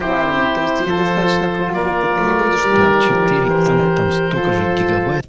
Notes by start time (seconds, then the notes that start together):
0.00 C4 E4 G4 C5
0.85 F3 F4 A4
1.73 A#3 A#4 D5
2.16 A3
2.61 G3 G4
3.05 F3
3.48 E3 C5
4.34 F3 F4 A4